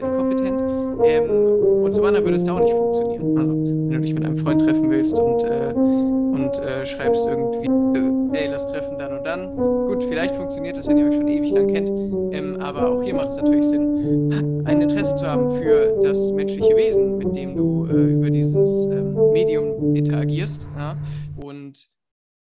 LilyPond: \new Staff \with { instrumentName = "tuba" } { \time 4/4 \tempo 4 = 94 c'4. ais8 gis8 g8 gis8 f8 | ais4 dis2 dis'4 | ais4 c'4 cis'4 ais4 | c'4 cis'2 b4 |
cis'4 d'4 g4 fis4 | b8 cis'8 d'4 d4 d'8 cis'8 | b8 a8 g4 a8 g8 fis8 e8 | d4 g4 a4 d4 | }